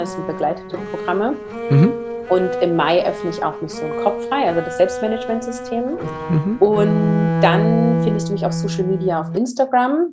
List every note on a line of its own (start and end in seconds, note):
0.00 0.75 F#3
0.77 1.52 G#3
1.52 2.25 A#3
2.25 3.00 B3
3.00 3.73 G#3
3.73 4.48 A#3
4.49 5.99 B3
6.02 6.74 D#3
6.74 9.36 E3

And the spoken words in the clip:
Das sind begleitete Programme. Mhm. Und im Mai öffne ich auch Mission Kopffrei, also das Selbstmanagementsystem. Mhm. Und dann findest du mich auf Social Media auf Instagram.